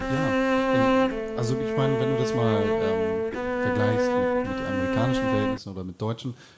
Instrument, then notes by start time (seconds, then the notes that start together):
cello
0.00 C4
1.10 A3
3.34 B3
4.45 C4